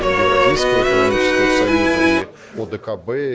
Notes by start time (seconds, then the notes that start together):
0.00 A#3 F#4 C#5
0.56 B3 B4 D#5
0.83 C#4 E5
1.10 D#4 F#5
1.67 E4 G#5